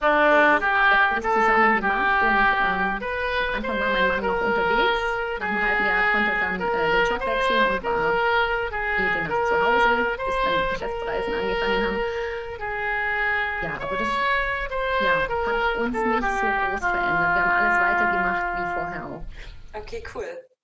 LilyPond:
\new Staff \with { instrumentName = "oboe" } { \time 4/4 \tempo 4 = 100 d'4 g'4 a'4 g'4~ | g'4 b'4 c''4 ais'4~ | ais'4 gis'2 ais'4 | c''4 ais'4. gis'4 ais'8~ |
ais'4 c''4 ais'2~ | ais'4 gis'2 cis''4~ | cis''8 c''4 ais'4 a'8 g'4 | f'1 | }